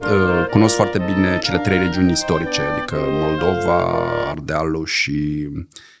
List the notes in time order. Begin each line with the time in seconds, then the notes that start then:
0.00 A#3 D4 F4 A#4
0.22 D#4 C5
0.48 F4 A#4 D5
0.95 C4 D#4 A4 D#5
1.43 D4 A#4 F5
1.70 F4
1.91 D#4 G5
2.20 C5
2.41 B3 D4 D5
2.89 C4 G4 C5 D#5
3.12 A#3
3.37 A3 F4 F5
3.87 A#3 A#4 D5